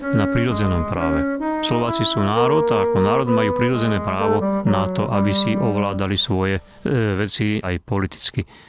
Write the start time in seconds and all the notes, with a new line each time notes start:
0.00 C#4
0.49 G#3
0.95 C#4
1.39 D#4
1.85 E4
2.34 A#3
3.24 B3
3.72 G#3
4.17 A3
4.39 G3
4.65 F#3
5.10 G3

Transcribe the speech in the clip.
na prírodzenom práve. Slováci sú národ a ako národ majú prirodzené právo na to, aby si ovládali svoje e, veci aj politicky.